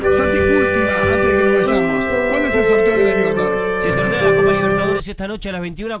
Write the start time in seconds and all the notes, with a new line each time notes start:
0.00 G3 G4 B4 D5
1.64 C4 C5 E5
2.09 B3
2.51 A3 A4
2.94 G3
3.34 F#3 D5
4.18 G3 G4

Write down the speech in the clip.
Santi, última, antes de que nos vayamos. ¿Cuándo es el sorteo de la Libertadores? Se sortea la Copa Libertadores esta noche a las 21.